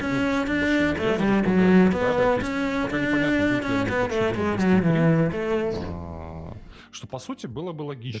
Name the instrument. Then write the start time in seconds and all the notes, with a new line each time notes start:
cello
0.00 C#4
0.46 D4
0.98 A3
1.19 G3
1.45 F#3
1.92 B3
2.41 C#4
2.90 D4
3.62 C#4
3.88 B3
4.10 A3
4.34 G#3
4.58 F#3
4.82 E3
5.32 A3